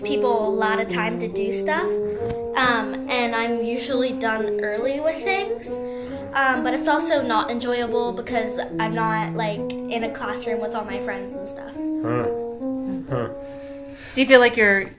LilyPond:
\new Staff \with { instrumentName = "tuba" } { \time 4/4 \tempo 4 = 138 gis4 g4 f4 g4 | gis4 ais4 c'4 cis'4 | ais4 c'4 gis4 cis'4 | ais4 b4 cis'4 dis'4 |
e'8 dis'8 cis'8 b8 a8 fis8 b4 | e2 b4 cis'8 b8 | ais4 b4 cis'4 dis'4 | ais4 c'4 cis'2 | }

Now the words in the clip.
people a lot of time to do stuff, um, and I'm usually done early with things. Um, but it's also not enjoyable because I'm not like in a classroom with all my friends and stuff. Huh. Huh. So you feel like you're